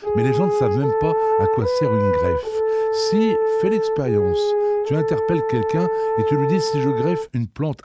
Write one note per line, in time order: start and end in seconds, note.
0.02 0.81 G#4
0.81 1.61 A4
1.61 2.42 B4
2.43 4.04 A4
4.04 4.85 G#4
4.85 7.28 A4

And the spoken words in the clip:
Mais les gens ne savent même pas à quoi sert une greffe. Si, fais l'expérience, tu interpelles quelqu'un et tu lui dis si je greffe une plante